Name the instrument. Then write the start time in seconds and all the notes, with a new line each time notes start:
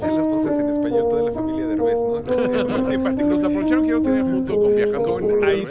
tuba
0.01 D#4
0.46 D4
0.90 A#3
1.35 D#4
1.78 A#3
2.27 B3
2.75 C4
3.17 D4
3.60 D#4
4.04 C4
4.50 G#3
4.96 A#3
5.21 G#3
5.41 G3